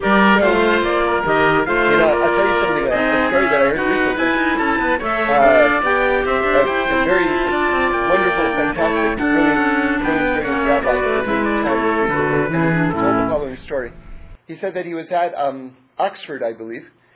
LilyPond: <<
  \new Staff \with { instrumentName = "trumpet" } { \time 4/4 \tempo 4 = 144 d''4 f''4 d''4 dis''4 | f''4 d''2 dis''4 | e''4 fis''4 gis''4 a''4 | e''4 f''4 g''4 e''4 |
g''4 a''2 g''4~ | g''4 a''8 g''8 fis''2 | g''4 fis''8 e''8 d''4 e''8 d''8 | cis''4 b'2 a'4 | }
  \new Staff \with { instrumentName = "oboe" } { \time 4/4 ais'4 c''4. ais'4. | c''4 ais'2 gis'4~ | gis'4 b'2 a'8 b'8 | cis''4 d''2 c''4~ |
c''2 d''2~ | d''4 cis''4 a'2 | b'4 cis''4 b'2 | a'2 gis'4 e'4 | }
  \new Staff \with { instrumentName = "clarinet" } { \time 4/4 g'4 f'2 g'4 | f'2. dis'4 | cis'4 fis'4 e'2 | a'2 g'2~ |
g'8 e'8 f'2. | e'8 d'8 e'4 d'2~ | d'4 cis'4 fis'4 e'4~ | e'4 fis'4 e'8 d'8 cis'4 | }
  \new Staff \with { instrumentName = "cello" } { \time 4/4 g4 a4 ais4 dis4 | a4 ais2 c'4 | cis'4 dis'4 e'8 dis'8 cis'8 b8 | a4 d'4 b4 c'8 d'8 |
e'8 c'8 f'8 e'8 d'8 c'8 ais4~ | ais4 a4 d'4 cis'4 | b4 ais4 b8 a8 gis4 | a4 d4 e4 a,4 | }
>>